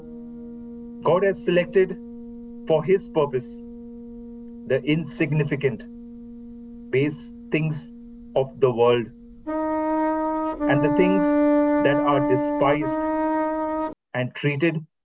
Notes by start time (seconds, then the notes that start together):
0.00 A#3
9.45 D#4
10.58 D4
12.79 D#4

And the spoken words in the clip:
God has selected for his purpose the insignificant base things of the world and the things that are despised and treated